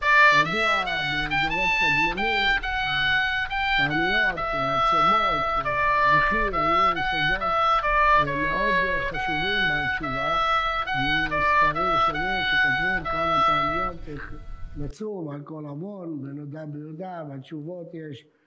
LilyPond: \new Staff \with { instrumentName = "oboe" } { \time 4/4 \tempo 4 = 138 d''4 e''4 fis''4 g''8 a''8~ | a''4 g''4 fis''2 | g''4 fis''4 e''2~ | e''4 d''2 e''4 |
fis''4 e''4 d''4 cis''4~ | cis''4 fis''2 e''4~ | e''4 fis''4 d''4 e''4 | fis''2 e''2 | }